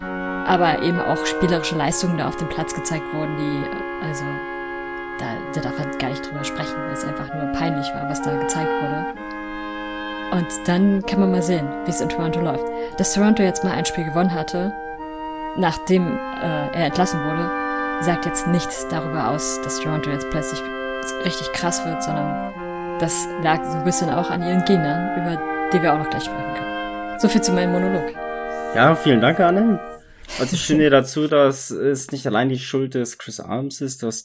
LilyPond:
<<
  \new Staff \with { instrumentName = "flute" } { \time 4/4 \tempo 4 = 64 ais'4 c''4 cis''2~ | cis''2~ cis''8. dis''4 f''16~ | f''8. g''4 gis''2 f''16~ | f''4.~ f''16 g''2~ g''16 |
ais''4 gis''4 g''2 | e''2. f''4 | gis''4 g''4 f''4 g''4 | f''2 dis''2 | }
  \new Staff \with { instrumentName = "oboe" } { \time 4/4 fis'2 gis'2~ | gis'1~ | gis'8. ais'4 c''2 ais'16~ | ais'1~ |
ais'4 c''4 d''2 | c''1~ | c''4.~ c''16 ais'16 gis'4 g'4 | c''4 ais'8 gis'8 g'2 | }
  \new Staff \with { instrumentName = "clarinet" } { \time 4/4 cis'4 dis'4 f'2~ | f'2~ f'8. dis'4 cis'16~ | cis'4.~ cis'16 dis'2 d'16~ | d'4.~ d'16 dis'2~ dis'16~ |
dis'2 d'2 | g'2. c'4 | f'4. e'8 c'8 d'8 dis'4~ | dis'4 d'4 ais2 | }
  \new Staff \with { instrumentName = "bassoon" } { \time 4/4 fis8 f8 dis4 cis2~ | cis4.~ cis16 cis'4 c'4 cis'16~ | cis'8. ais4 gis2 ais16~ | ais16 gis8 ais4 dis2~ dis16 |
dis'4 c'4 b2 | c'2. gis8 g8 | f4 c'4 f4 dis4 | gis4 ais4 dis2 | }
>>